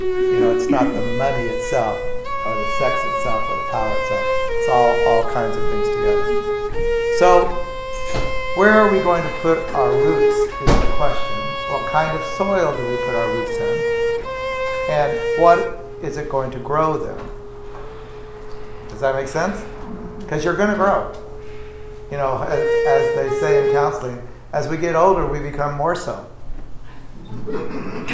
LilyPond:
\new Staff \with { instrumentName = "viola" } { \time 4/4 \tempo 4 = 80 fis'4 b'2 cis''4~ | cis''4 c''4 ais'4 gis'4~ | gis'4 ais'4 c''2~ | c''4 gis'4 cis''2~ |
cis''4 b'4 ais'4 c''4 | ais'4 gis'2.~ | gis'1~ | gis'2 ais'4 gis'4 | }